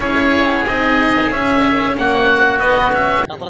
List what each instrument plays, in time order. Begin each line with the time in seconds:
0.00 double bass C#4, cello E4, oboe G#4 C#5
0.66 double bass C4, cello D#4, oboe D#5
1.30 double bass C#4, cello C#4, oboe E5
1.97 double bass A#3, oboe F#4 F#5
2.59 cello B3, double bass B3, oboe D#5
2.92 cello C#4, oboe E5